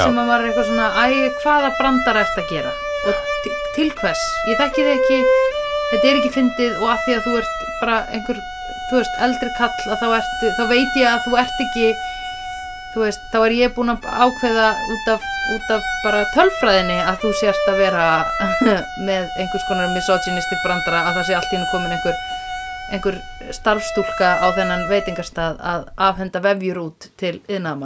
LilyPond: \new Staff \with { instrumentName = "violin" } { \time 4/4 \tempo 4 = 76 d''2 e''4 d''4~ | d''4 e''4 c''4 d''4 | e''2 fis''2~ | fis''1~ |
fis''4.~ fis''16 a''4. g''8 fis''16~ | fis''8. e''4 d''4 e''4 fis''16~ | fis''1~ | fis''2 e''2 | }